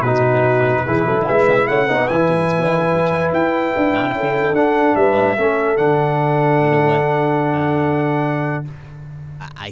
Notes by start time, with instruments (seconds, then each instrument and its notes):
0.00 tuba B2, trombone D#4, horn F#4, trumpet B4
0.85 tuba E3, trombone E4, horn G#4
1.05 tuba F#3, horn A4
1.26 tuba G#3, horn B4, trumpet E5
1.67 tuba A3, horn C#5, trumpet F#5
1.85 tuba B3, trombone D#4, horn B4
2.07 tuba E3, trombone E4, trumpet G#5
3.32 tuba E4, trumpet G5
3.76 tuba D4
4.12 tuba C#4, horn A4
4.52 tuba D4, trombone D4, trumpet F#5
4.95 tuba G3, horn B4, trumpet E5
5.37 tuba A3, trombone C#4, horn A4
5.77 tuba D3, trombone D4, trumpet F#5